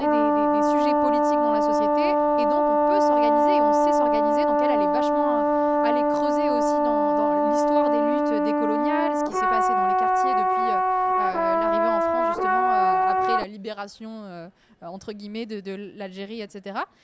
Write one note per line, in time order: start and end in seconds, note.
0.00 9.31 D4
9.32 11.34 F#4
11.34 12.37 E4
12.38 13.41 F#4